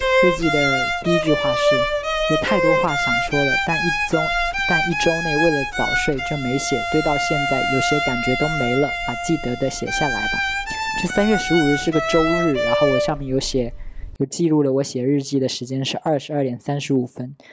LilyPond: \new Staff \with { instrumentName = "violin" } { \time 4/4 \tempo 4 = 146 c''4 f''4. dis''8 d''4~ | d''4 dis''4 c''4 f''4 | g''4 gis''4 f''4 g''4 | gis''2 fis''4 f''4~ |
f''1~ | f''1 | g''2 a''4 fis''4~ | fis''4 e''4. d''4. | }